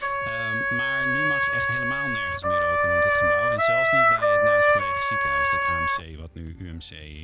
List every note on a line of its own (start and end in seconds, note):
0.01 2.41 C#5
2.43 3.57 D5
3.57 4.17 E5
4.21 4.79 D5
4.79 5.99 C#5